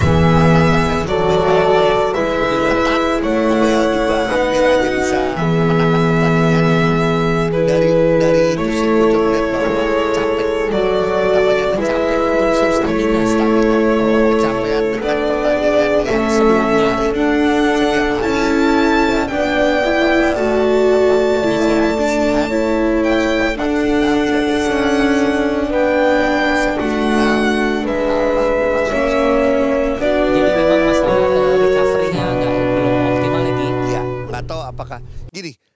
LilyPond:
<<
  \new Staff \with { instrumentName = "violin" } { \time 4/4 \tempo 4 = 56 e''4 d''4 e''4 fis''4~ | fis''4 e''2 b'4 | cis''2 d''4 e''4 | cis''2 d''4 e''4 |
fis''4 a''4 g''4 a''4~ | a''4. g''8 fis''2 | g''4 fis''4 e''2 | d''4 cis''4 b'2 | }
  \new Staff \with { instrumentName = "horn" } { \time 4/4 gis'4 a'4 b'4 cis''4 | b'8 fis'8 gis'2. | a'2. b'4 | a'2~ a'8 gis'8 a'4~ |
a'2 d''2~ | d''4 cis''4 a'2 | b'4 fis'4 b'4 cis''4 | fis'8 b'4 ais'8 fis'2 | }
  \new Staff \with { instrumentName = "viola" } { \time 4/4 b4 fis'4 e'2 | dis'4 b2 e'4~ | e'2 fis'4 e'4~ | e'2 d'4 cis'4 |
d'4 e'4 d'8 e'8 fis'4 | e'8 d'8 e'4 d'2~ | d'2. cis'4 | d'8 e'8 fis'4 d'2 | }
  \new Staff \with { instrumentName = "double bass" } { \time 4/4 e4 fis4 gis4 a4 | b4 e2. | a4 gis4 fis4 gis4 | a2 b4 a4 |
d'4 cis'4 b4 a4~ | a2 d'4 cis'4 | b4 a4 gis4 ais4 | b4 fis4 b,2 | }
>>